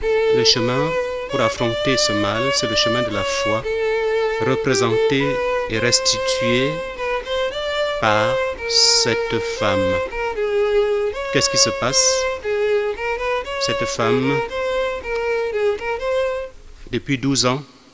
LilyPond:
\new Staff \with { instrumentName = "violin" } { \time 4/4 \tempo 4 = 116 a'4 b'4. cis''8 d''4~ | d''8 cis''8 d''4 cis''4 a'4~ | a'4 g'8 a'8 b'4 c''4~ | c''4. b'8 c''8 d''4 c''8~ |
c''8 ais'2 c''4 ais'8 | gis'4. cis''4. c''4 | gis'4 ais'8 b'8 cis''4 gis'8 ais'8 | c''4 ais'4 gis'8 ais'8 c''4 | }